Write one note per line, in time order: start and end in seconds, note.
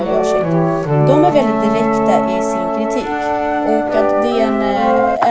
0.00 0.41 F#3
0.00 0.42 A3
0.00 0.46 F#4
0.00 0.44 D5
0.41 0.85 E3
0.41 0.86 E4
0.41 0.85 G4
0.41 0.87 C#5
0.85 1.28 D3
0.85 1.30 F#4
0.85 3.88 A4
0.85 1.31 D5
1.30 3.00 A3
1.30 3.02 C#4
1.30 3.03 E5
3.00 3.86 D4
3.00 4.32 D4
3.00 3.89 F#5
3.89 4.32 B3
3.89 4.75 G4
3.89 4.31 D5
4.31 4.75 C4
4.31 5.17 C4
4.31 4.74 E5
4.74 5.17 A3
4.74 5.17 C5
4.74 5.17 F5